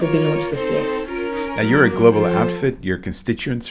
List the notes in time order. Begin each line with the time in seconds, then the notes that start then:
0.00 A#3 F4 A#4 C#5
0.53 C4 D#4 A4 C5
1.05 C#4 F4 A#4
1.31 D#4
1.46 C#4
1.60 F#3 D#4
1.84 A#3
2.09 F3 F4 A4 C5